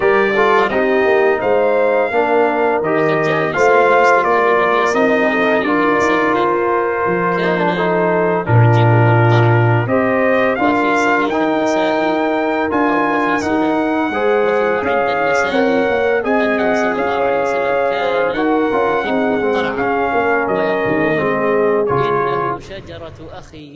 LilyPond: <<
  \new Staff \with { instrumentName = "trumpet" } { \time 4/4 \tempo 4 = 85 d''4 dis''4 f''2 | dis''4 f''4 d''4 dis''4 | d''4 c''2. | ais'2 dis''4 f''4 |
g''2 gis''4 fis''4~ | fis''4 f''4 fis''4 gis''8 fis''8 | f''2 fis''2 | f''4 dis''2 cis''4 | }
  \new Staff \with { instrumentName = "horn" } { \time 4/4 ais'8 a'8 g'4 c''4 ais'4~ | ais'4 c''4 ais'4. a'8 | ais'2. a'4 | f'2 c''4 ais'4~ |
ais'1 | c''4 cis''2 dis''4 | cis''4. c''8 ais'4 gis'4~ | gis'8 ais'4. gis'2 | }
  \new Staff \with { instrumentName = "trombone" } { \time 4/4 g'8 f'8 dis'2 d'4 | g'4 f'2 dis'4 | f'2~ f'8 dis'16 d'16 dis'4 | d'2 g'4 f'4 |
dis'2 f'4 dis'4 | gis'2 ais'4 gis'4~ | gis'2 fis'8 f'8 dis'8 c'8 | cis'2 c'4 f'4 | }
  \new Staff \with { instrumentName = "tuba" } { \time 4/4 g4 c'8 ais8 gis4 ais4 | dis4 a4 ais4 c'4 | d'8 dis'8 f'4 f2 | ais,2 c'4 d'4 |
dis'2 d'4 dis'4 | gis4 cis'4 c'8 ais8 c'4 | cis'2 dis'8 cis'8 c'8 gis8 | cis'8 ais8 fis8 dis8 gis4 cis4 | }
>>